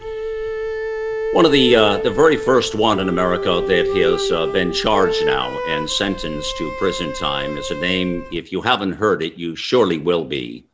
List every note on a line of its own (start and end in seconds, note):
0.00 2.90 A4
2.90 4.86 G4
4.90 5.39 A4
5.39 5.87 B4
5.87 8.33 C5